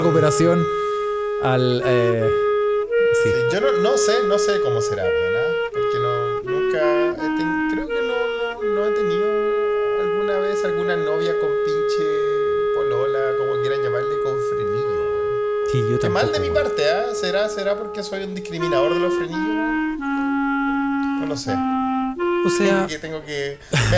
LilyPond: \new Staff \with { instrumentName = "clarinet" } { \time 4/4 \tempo 4 = 84 gis'2~ gis'8 fis'8 gis'4 | ais'4 gis'2 ais'4 | gis'4 fis'8 f'8 dis'4 ais'4 | gis'1~ |
gis'1~ | gis'1~ | gis'2 f'4 dis'4 | cis'2 c'4 f'4 | }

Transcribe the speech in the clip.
recuperación al... eh, sí. Sí, yo no, no sé, no sé cómo será, weón, ¿ah? porque no, nunca, he ten- creo que no, no, no he tenido alguna vez alguna novia con pinche polola, como quieran llamarle, con frenillo, weón. Sí, yo Qué mal de tampoco, mi parte, ¿ah? ¿Será, ¿Será porque soy un discriminador de los frenillos, weón? No lo sé. O sea, que tengo que. Me